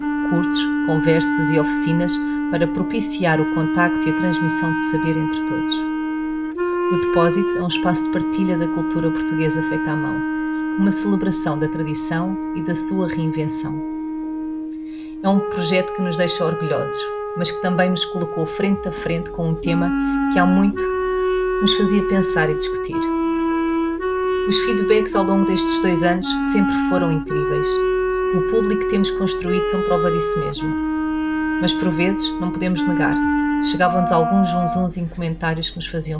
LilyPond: \new Staff \with { instrumentName = "clarinet" } { \time 4/4 \tempo 4 = 55 d'2. dis'4~ | dis'2 f'4 dis'4~ | dis'1~ | dis'2 gis'2~ |
gis'2 cis'4 fis'4~ | fis'4 e'4 fis'4 e'4 | cis'4 fis'2 gis'4 | dis'2 d'4 ais4 | }